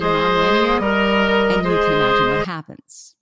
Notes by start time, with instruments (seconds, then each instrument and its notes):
0.00 bassoon G#3, clarinet G#4, oboe C5, flute D#5
0.78 bassoon G3, oboe A#4, clarinet A#4
1.62 bassoon G#3, clarinet G#4, oboe C5